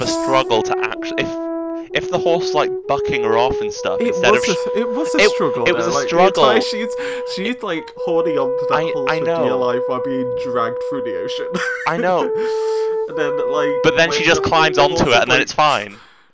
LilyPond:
\new Staff \with { instrumentName = "horn" } { \time 4/4 \tempo 4 = 128 e'4 fis'4 e'2 | fis'2 gis'2 | b'1~ | b'1~ |
b'8 ais'8 b'2.~ | b'1~ | b'2 a'2 | b'2 a'8 g'8 fis'4 | }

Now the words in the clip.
a struggle to actually, if if the horse like bucking her off and stuff It instead was of a, it was a it- struggle. it was though. a like, struggle. she's she's like holding on to that I- horse I for dear life while being dragged through the ocean. I know. and then like, but then she just the- climbs the onto it, and then it's fine.